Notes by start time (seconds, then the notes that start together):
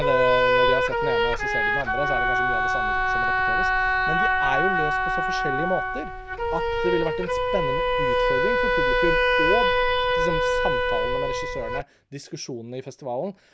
0.00 B4
0.90 A#4
1.38 G#4
1.85 F#4
6.38 A#4
7.27 B4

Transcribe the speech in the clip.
Det, når de har sett den ene og så ser de den andre, så er det kanskje mye av det samme som repeteres. Men de er jo løst på så forskjellige måter at det ville vært en spennende utfordring for publikum. Og liksom, samtalene med regissørene, diskusjonene i festivalen.